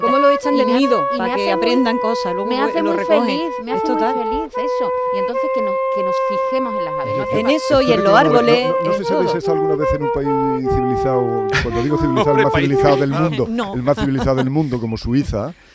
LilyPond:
\new Staff \with { instrumentName = "saxophone" } { \time 4/4 \tempo 4 = 147 cis''4 b'4 cis''4 b'4~ | b'1~ | b'4 a'2 b'4~ | b'4 c''2.~ |
c''2. d''4~ | d''4 c''4 ais'4 g'4 | c''8 ais'8 a'4 g'2~ | g'8 f'8 e'4 a'4 g'4 | }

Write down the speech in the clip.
Cómo lo echan del hace- nido y para que hace muy- aprendan cosas, luego me hace lo muy recogen. feliz, me Es hace muy feliz eso. Y entonces que nos, que nos fijemos en las aves. no hace En eso y en los árboles, No, no- no en sé si habéis todo. estado alguna vez en un país civilizado, cuando digo civilizado, el más civilizado del mundo, No. el más civilizado del mundo, como Suiza,